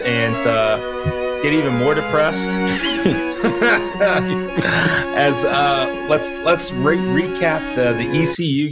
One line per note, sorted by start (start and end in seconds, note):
0.00 0.58 A#3
0.00 0.57 C#4
0.00 0.59 C#5
0.00 0.28 F#5
0.32 0.60 E5
0.57 1.42 B3
0.57 1.67 F#4
0.57 2.23 B4
0.57 1.67 D#5
1.42 1.70 A#3
1.67 2.25 G#3
1.67 2.22 G#4
1.67 2.22 F5
2.23 2.77 F#3
2.23 2.80 C#4
2.23 2.78 A#4
2.23 2.78 F#5
2.77 3.05 C#4
2.77 3.35 E4
2.77 8.07 C#5
2.77 3.34 G#5
3.09 3.36 B3
3.35 3.59 A#3
3.35 3.90 F4
3.35 4.47 A#5
3.59 3.87 G#3
3.93 4.45 F#3
3.93 4.48 F#4
4.45 6.67 C#4
4.45 6.70 F4
4.45 6.69 G#5
6.68 7.24 F#3
6.68 7.52 F#4
6.68 7.24 A#5
7.25 7.77 C#4
7.25 8.35 G#5
7.52 7.80 D#4
7.77 8.33 C#3
7.77 8.35 F4
8.08 8.35 B4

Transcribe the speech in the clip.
and uh get even more depressed. As uh let's let's re- recap the the ECU